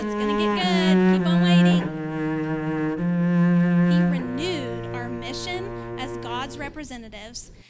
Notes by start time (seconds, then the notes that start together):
0.00 G#3
0.62 F#3
1.19 F3
1.84 D#3
2.97 F3
4.22 A#2